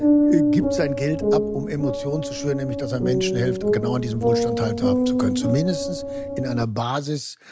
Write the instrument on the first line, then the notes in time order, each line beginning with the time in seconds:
tuba
0.00 D4
0.62 C#4
1.21 G#3
1.78 C#4
3.01 F#3
3.61 G#3
4.21 A#3
4.81 B3
5.41 C#4